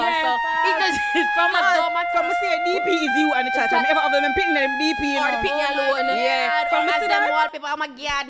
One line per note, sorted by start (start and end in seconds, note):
0.00 0.76 A#5
0.76 1.53 G#5
1.55 3.06 F5
3.06 4.59 G5
4.59 5.93 G#5
5.97 7.49 F5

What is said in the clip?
Yeah, so it does it From just a, don't matter. from a say DP is you and the child. From ever of them picking them DP, you Or know. the pitney Oh my alone. God. Yeah. From From as see them that? wallpaper, I'm a god.